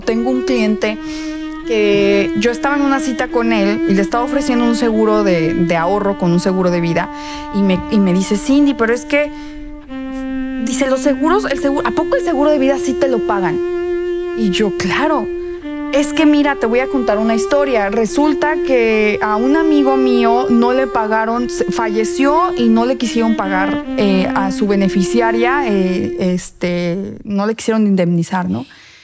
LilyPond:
\new Staff \with { instrumentName = "viola" } { \time 4/4 \tempo 4 = 73 fis'4 dis'4 e'4 dis'4 | e'4 d'4 e'4 d'4~ | d'1 | c'2 f'2~ |
f'2. d'4 | g'2 f'4 g'4~ | g'2 f'2 | dis'8 d'8 c'4 f'2 | }